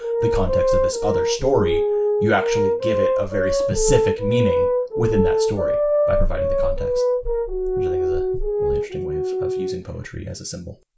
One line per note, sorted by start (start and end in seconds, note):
0.00 0.46 A#4
0.46 0.92 C5
0.92 1.39 A#4
1.40 2.34 G#4
2.34 2.79 A#4
2.79 3.26 C5
3.28 3.72 C#5
3.72 4.17 A4
4.17 4.87 B4
4.90 5.56 A4
5.56 6.26 D5
6.29 6.76 C#5
6.77 7.24 B4
7.25 7.47 A#4
7.47 8.40 F#4
8.40 8.87 G#4
8.89 9.83 F#4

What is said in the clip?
the context of this other story, you actually give it a very specific meaning within that story by providing the context, which I think is a really interesting way of, of using poetry as a symbol.